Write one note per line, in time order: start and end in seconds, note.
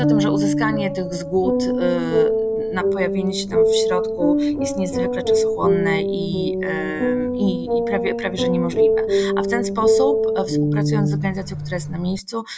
0.00 0.69 D4
0.69 1.39 C#4
1.44 2.10 B3
2.10 2.79 A3
2.79 3.49 G3
3.52 4.19 A3
4.19 4.54 D4
4.57 4.92 C#4
4.93 5.24 B3
5.24 5.59 A3
5.62 6.32 G3
6.32 6.99 F#3
6.99 7.67 B3
7.67 8.37 A#3
8.37 8.72 B3
8.75 9.07 A3
9.07 9.77 G3
9.81 10.47 A3
10.47 11.17 D3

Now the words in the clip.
o tym, że uzyskanie tych zgód na pojawienie się tam w środku jest niezwykle czasochłonne i, i, i prawie, prawie że niemożliwe. A w ten sposób, e, współpracując z organizacją, która jest na miejscu,